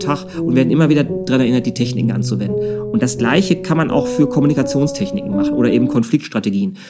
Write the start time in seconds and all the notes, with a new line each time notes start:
0.00 F#3
0.33 E3
1.07 F#3
1.77 B2
2.46 G#3
3.17 F#3
3.88 B3
4.60 C#4
5.31 D4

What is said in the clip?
Tag und werden immer wieder daran erinnert, die Techniken anzuwenden. Und das Gleiche kann man auch für Kommunikationstechniken machen oder eben Konfliktstrategien.